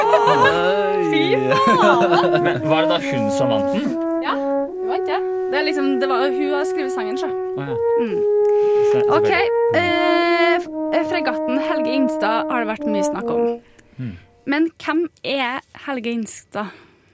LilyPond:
\new Staff \with { instrumentName = "horn" } { \time 4/4 \tempo 4 = 141 gis'1 | f'2 dis'4 cis'4~ | cis'4 e'4 cis'4 fis'4~ | fis'1~ |
fis'2 ais'4 gis'4~ | gis'2 ais'4 dis'4 | f'4 dis'2.~ | dis'2 d'4 ais4 | }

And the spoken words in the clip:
Fy faen! Men var det da hun som vant den? Det er liksom, det var, hun har skrevet sangen, så. Oh, ja. Mm. Se- OK. selvfølgelig. Eh, fregatten Helge Ingstad har det vært mye snakk om. Mm. Men hvem er Helge Ingstad?